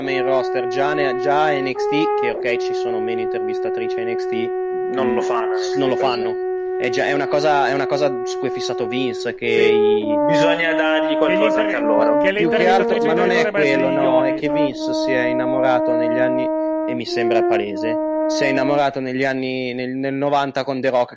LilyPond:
\new Staff \with { instrumentName = "horn" } { \time 4/4 \tempo 4 = 102 fis'2. gis'4 | fis'1~ | fis'1~ | fis'1 |
gis'4 d'4 dis'2 | d'4 ais2 dis'4~ | dis'8 d'8 dis'2.~ | dis'4 f'4 dis'2 | }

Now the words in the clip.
main roster. Già, ne- già NXT, che ok, ci sono meno intervistatrici a NXT, non mm, lo fanno. non lo fanno. È, già, è, una cosa, è una cosa su cui è fissato Vince. Che Sì. i- Bisogna dargli qualcosa anche a loro. che più che altro, ma non è quello, no, idioti, è che cioè. Vince si è innamorato negli anni, e mi sembra palese, si è innamorato negli anni, nel, nel 90 con The Rock